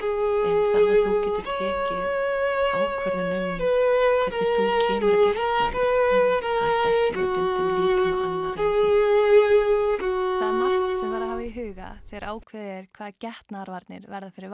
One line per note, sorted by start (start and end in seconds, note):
0.00 1.43 G#4
1.45 3.59 C#5
3.59 4.30 B4
4.30 5.01 A#4
5.01 5.36 G#4
5.36 5.71 A#4
5.73 6.41 B4
6.41 7.13 A#4
7.15 8.56 F#4
8.56 9.99 G#4
10.00 11.43 F#4